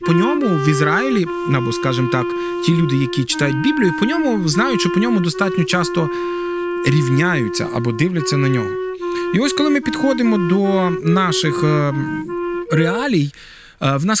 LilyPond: \new Staff \with { instrumentName = "clarinet" } { \time 4/4 \tempo 4 = 147 f'4 g'2 f'4~ | f'1 | dis'2. f'4~ | f'4 fis'4 f'2~ |
f'1 | fis'2 f'4 fis'4 | dis'4 f'4 fis'4 gis'8 fis'8 | f'4 dis'4 f'4 ais'4 | }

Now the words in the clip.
по ньому в Ізраїлі, або, скажімо так, ті люди, які читають Біблію, по ньому знають, що по ньому достатньо часто рівняються або дивляться на нього. І ось коли ми підходимо до наших е, реалій, в нас